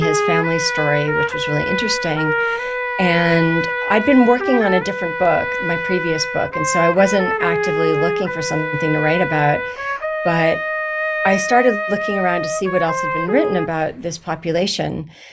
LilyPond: \new Staff \with { instrumentName = "trumpet" } { \time 4/4 \tempo 4 = 140 gis'4 b'4. ais'8 b'4~ | b'4 ais'4 b'2~ | b'2~ b'16 g'8 a'8 b'8.~ | b'2.~ b'16 c''8.~ |
c''16 b'8 a'8 gis'2 b'8.~ | b'2~ b'8. cis''8 dis''8.~ | dis''1~ | dis''4. cis''8 c''4 gis'4 | }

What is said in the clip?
his family story, which was really interesting. And I'd been working on a different book, my previous book. And so I wasn't actively looking for something to write about. But I started looking around to see what else had been written about this population